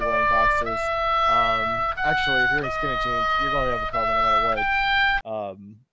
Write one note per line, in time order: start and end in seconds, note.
0.00 0.65 D5
0.65 1.95 E5
1.96 2.61 F#5
2.62 3.92 D#5
3.92 4.56 E5
4.56 5.21 G5